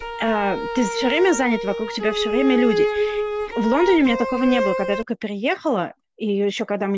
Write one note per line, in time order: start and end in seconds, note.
0.00 1.99 A#4
1.99 3.49 G#4
3.50 4.00 A#4
4.04 5.03 C5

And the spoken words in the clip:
э, ты все время занят, вокруг тебя все время люди. В Лондоне у меня такого не было, когда я только переехала, и еще когда мы